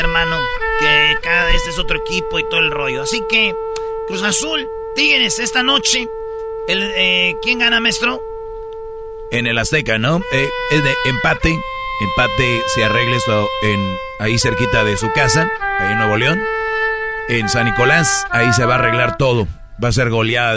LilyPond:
\new Staff \with { instrumentName = "oboe" } { \time 4/4 \tempo 4 = 100 b'4 a'4 b'4 a'4~ | a'1~ | a'1~ | a'1~ |
a'4 b'2 c''4~ | c''1 | b'4 a'4 g'4 a'4~ | a'4 g'4. f'8 e'4 | }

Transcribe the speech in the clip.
hermano, que cada este es otro equipo y todo el rollo. Así que, Cruz Azul, Tigres, esta noche, el, eh, ¿quién gana, maestro? En el Azteca, ¿no? Eh, es de empate, empate se arregle esto en ahí cerquita de su casa, ahí en Nuevo León. En San Nicolás, ahí se va a arreglar todo. Va a ser goleada